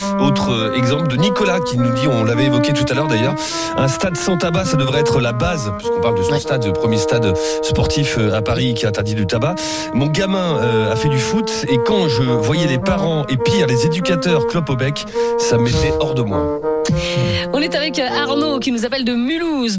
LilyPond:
\new Staff \with { instrumentName = "bassoon" } { \time 4/4 \tempo 4 = 103 g4 c'4 b4 c'4 | d'4 dis'4 e'4 f'4 | c'8 ais8 gis4 ais4 dis4~ | dis1 |
dis'2 a2 | ais4 dis8 f8 g8 gis8 ais4 | c'8 ais8 gis4 ais4 dis4 | d8 dis8 f2 ais,4 | }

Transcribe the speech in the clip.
Autre euh, exemple de Nicolas qui nous dit, on l'avait évoqué tout à l'heure d'ailleurs, un stade sans tabac, ça devrait être la base, puisqu'on parle de son Ouais. stade, le premier stade sportif euh, à Paris qui interdit du tabac. Mon gamin euh, a fait du foot et quand je voyais les parents et pire les éducateurs clope au bec, ça me mettait hors de moi. On est avec Arnaud qui nous appelle de Mulhouse.